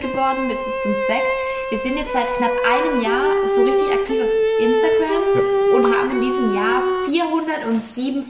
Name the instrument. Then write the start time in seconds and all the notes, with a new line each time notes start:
violin
0.00 C5
2.05 B4
3.04 G4
4.08 A4
5.07 G4
6.12 F#4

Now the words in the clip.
geworden mit zum Zweck. Wir sind jetzt seit knapp einem Jahr so richtig aktiv auf Instagram ja. und haben in diesem Jahr 407